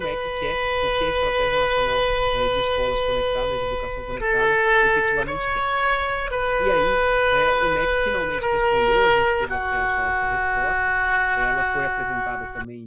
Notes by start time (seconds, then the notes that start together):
0.00 B4
4.20 A4
5.26 C#5
6.31 B4
8.41 A#4
9.49 F#4